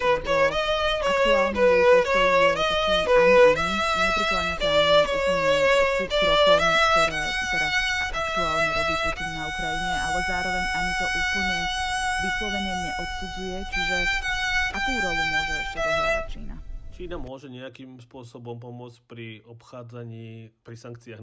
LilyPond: \new Staff \with { instrumentName = "violin" } { \time 4/4 \tempo 4 = 118 b'8 cis''8 dis''4 cis''4 b'4 | cis''4 dis''4 b'4 e''4~ | e''4 d''4 cis''2 | d''4 e''4 fis''2 |
e''2 fis''2~ | fis''1~ | fis''2. g''4 | fis''4 g''2 e''4 | }